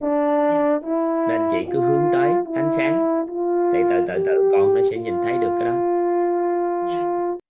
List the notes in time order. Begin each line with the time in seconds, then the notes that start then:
0.01 D4
0.82 E4
1.67 F4
2.44 E4
3.27 F4
4.13 G4
4.94 F4